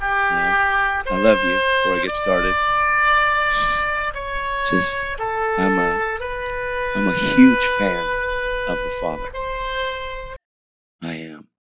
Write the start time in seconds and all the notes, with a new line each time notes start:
0.00 G4
1.05 C5
2.06 D5
4.14 C#5
5.18 A4
6.19 B4
9.33 C5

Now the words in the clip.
Well, I love you before I get started. Just I'm a I'm a huge fan of the Father. I am.